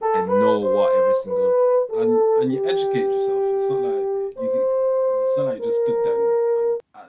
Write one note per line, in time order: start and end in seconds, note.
0.01 0.27 A4
0.27 0.58 B4
0.61 1.23 C5
1.26 1.88 B4
1.89 2.49 A4
2.49 4.34 G4
4.36 5.59 C5
5.59 6.80 A#4